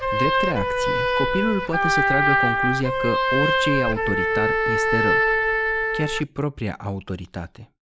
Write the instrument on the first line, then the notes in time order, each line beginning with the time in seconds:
oboe
0.00 C5
0.54 B4
1.72 G4
2.83 C5
3.95 A4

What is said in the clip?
Drept reacție, copilul poate să tragă concluzia că orice e autoritar este rău. Chiar și propria autoritate.